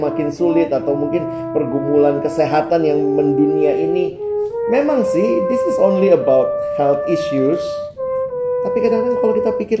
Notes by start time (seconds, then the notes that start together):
0.00 E4
0.38 D4
0.69 E4
2.77 G4
4.15 G#4
4.50 A#4
4.84 C5
6.19 D5
7.96 C5
8.29 B4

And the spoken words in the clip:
makin sulit atau mungkin pergumulan kesehatan yang mendunia ini. Memang sih this is only about health issues tapi kadang-kadang kalau kita pikir